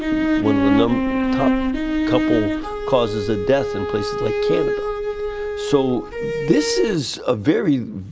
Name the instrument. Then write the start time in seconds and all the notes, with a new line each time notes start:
viola
0.00 D#4
0.43 C#4
0.87 C4
1.74 D#4
2.63 G#4
6.11 A#4